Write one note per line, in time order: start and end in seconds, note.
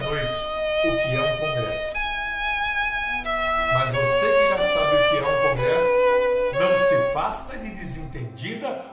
0.00 1.94 D#5
1.94 3.24 G#5
3.25 3.90 E5
3.93 4.57 C#5
4.57 5.22 D5
5.23 5.56 C#5
5.57 6.53 B4
6.53 7.18 C#5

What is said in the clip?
noite, o que é um congresso. Mas você que já sabe o que é um congresso, não se faça de desentendida